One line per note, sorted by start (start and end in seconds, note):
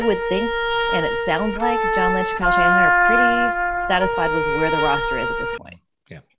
0.00 1.59 A#4
1.60 2.40 A4
2.40 3.99 F4
3.99 5.58 A#4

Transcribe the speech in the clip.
would think, and it sounds like John Lynch and Kyle Shanahan are pretty satisfied with where the roster is at this point.